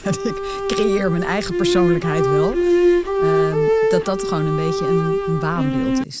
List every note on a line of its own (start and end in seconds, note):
0.03 1.50 G4
1.50 2.00 F4
2.02 2.52 G4
2.53 3.03 F4
3.05 3.52 G4
3.52 4.02 A4
4.04 5.55 G4
5.55 6.04 C4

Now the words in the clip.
ik creëer mijn eigen persoonlijkheid wel. Um, dat dat gewoon een beetje een, een waanbeeld is.